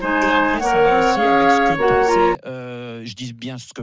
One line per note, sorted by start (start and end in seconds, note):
0.00 0.61 G#3
0.00 0.60 D#4
0.00 0.59 C5
0.00 0.58 G#5
0.58 0.89 A#3
0.58 1.16 A#4
0.58 2.35 C#5
0.58 1.16 F#5
0.89 1.18 C4
1.16 1.77 C#4
1.16 1.74 G#4
1.16 1.75 F5
1.77 2.35 A#3
1.77 2.06 F#4
1.77 2.07 F#5
2.06 2.35 F4
2.06 2.35 A#5